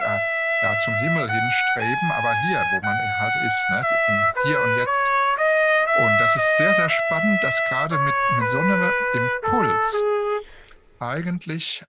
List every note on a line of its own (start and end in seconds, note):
0.00 1.27 E5
1.28 1.78 F#5
1.79 2.80 G#5
2.82 3.82 F#5
3.82 4.33 E5
4.35 4.86 B4
4.86 5.36 C#5
5.37 5.86 D#5
5.86 6.37 E5
6.37 6.88 D#5
6.88 7.90 E5
7.90 8.40 C#5
8.40 9.42 B4
9.42 9.92 A4
9.92 10.43 G#4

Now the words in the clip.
äh, da zum Himmel hinstreben, aber hier, wo man halt ist, ne, im Hier und Jetzt. Und das ist sehr, sehr spannend, dass gerade mit, mit so einem Impuls eigentlich